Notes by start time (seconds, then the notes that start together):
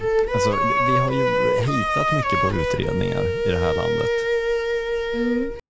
0.00 A4
0.27 B4
0.52 C#5
1.08 B4
1.67 D#5
2.23 C#5
2.52 B4
2.82 A#4